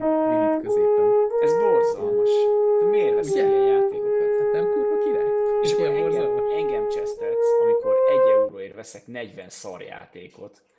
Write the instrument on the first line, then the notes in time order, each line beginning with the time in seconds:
horn
0.00 D#4
0.65 G#4
1.30 A#4
1.98 G#4
3.26 G4
3.91 G#4
7.17 A#4
7.82 C5